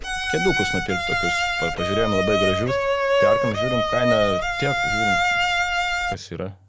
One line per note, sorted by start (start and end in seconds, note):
0.03 0.88 F#5
0.88 1.76 F5
1.77 2.65 D#5
2.67 3.53 C#5
3.53 4.41 D#5
4.41 6.14 F5